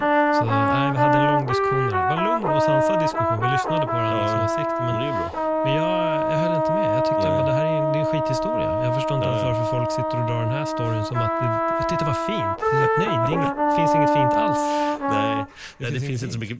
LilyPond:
\new Staff \with { instrumentName = "trombone" } { \time 4/4 \tempo 4 = 124 d'4 cis'4 d'4 g'4 | fis'8 e'8 dis'4. e'8 fis'8 dis'8 | e'2. dis'4~ | dis'1~ |
dis'1~ | dis'2. e'4~ | e'2 a'4 e'8 cis'8 | d'2. cis'4 | }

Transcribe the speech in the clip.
Så nej, vi hade en lång diskussion där. Det var en lugn och sansad diskussion. Vi lyssnade på varandras ja, åsikter. Men, men, det är bra. Men jag, jag höll inte med. Jag tyckte att det här är en, det är en skithistoria. Jag förstår inte ja, ja. varför folk sitter och drar den här storyn som att, det, titta vad fint. Nej, det inget, finns inget fint alls. Nej, det, nej, finns, det finns inte så mycket.